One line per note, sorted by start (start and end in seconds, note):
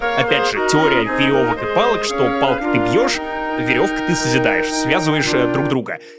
0.00 0.51 A#3
0.00 0.25 A#4
0.00 0.26 C#5
0.00 0.52 F5
0.26 0.51 G#4
0.26 0.53 C5
0.51 0.76 D#4
0.51 0.77 F#4
0.51 1.05 A#4
0.51 2.08 D#5
0.76 1.02 C#4
0.76 1.04 F4
1.04 1.31 C4
1.04 1.56 D#4
1.04 1.31 G#4
1.31 1.57 A#3
1.31 1.56 A#4
1.56 2.08 G#3
1.56 2.61 G#4
1.56 2.08 C5
2.08 2.59 C#4
2.08 2.47 C#5
2.08 3.12 F5
2.47 2.60 B4
2.59 3.11 D4
2.59 3.13 F4
2.59 5.73 A#4
3.12 4.16 D#4
3.12 5.22 D#4
3.12 5.73 G5
4.16 4.68 D#3
4.69 5.21 D#4
5.22 5.73 D4
5.22 5.73 F4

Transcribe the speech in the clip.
опять же, теория веревок и палок, что палк ты бьешь, веревкой ты созидаешь, связываешь э, друг друга.